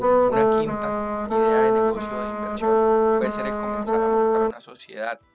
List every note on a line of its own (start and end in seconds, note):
0.00 0.30 B3
0.30 0.63 A3
0.66 1.28 G#3
1.28 1.93 A3
1.94 2.59 G#3
2.60 3.21 A3
3.21 3.85 G#3
3.85 4.50 A3